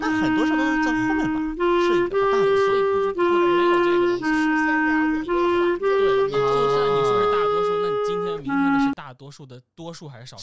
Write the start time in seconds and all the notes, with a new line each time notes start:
0.00 D#4
1.56 F4
2.10 G4
3.15 F4
4.18 D#4
5.25 F4
5.79 G4
6.29 G#4
8.45 C#4